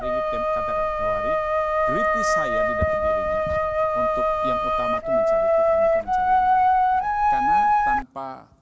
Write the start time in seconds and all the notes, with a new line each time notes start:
0.00 D#5
5.01 E5
6.04 F#5
7.00 G#5